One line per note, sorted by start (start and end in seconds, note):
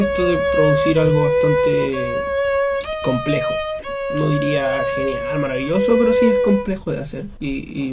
0.00 0.94 C#5
0.94 1.90 B4
1.92 2.84 C#5
2.84 3.79 D#5
3.83 5.72 C#5
5.72 6.68 B4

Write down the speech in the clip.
esto de producir algo bastante complejo. No diría genial, maravilloso, pero sí es complejo de hacer y,